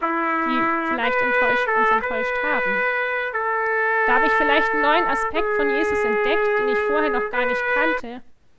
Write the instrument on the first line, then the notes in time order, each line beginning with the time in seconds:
trumpet
0.01 E4
1.02 B4
1.66 A4
2.01 B4
3.33 A4
5.35 G#4
7.32 B4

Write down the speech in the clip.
die vielleicht enttäuscht uns enttäuscht haben. Da habe ich vielleicht einen neuen Aspekt von Jesus entdeckt, den ich vorher noch gar nicht kannte